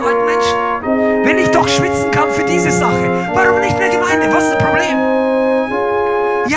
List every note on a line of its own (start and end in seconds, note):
0.00 0.83 A#3
0.00 0.81 F4
0.00 0.81 A#4
0.00 0.81 C#5
0.81 1.65 C4
0.81 1.62 D#4
0.81 3.26 G#4
0.81 1.63 D#5
1.62 2.83 C#4
1.62 2.46 C#4
1.62 4.06 F5
2.47 3.27 F3
2.88 3.26 C4
3.26 4.08 A#3
3.26 4.07 D4
3.26 4.88 A#4
4.08 4.47 D#4
4.08 5.70 D#4
4.08 4.87 G5
4.47 4.87 C#4
4.87 5.68 C4
4.87 5.67 C5
4.87 6.48 G#5
5.67 6.48 C#4
5.67 6.48 F4
5.67 6.48 G#4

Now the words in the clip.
alten Menschen. Wenn ich doch schwitzen kann für diese Sache, warum nicht der Gemeinde? Was ist das Problem? Je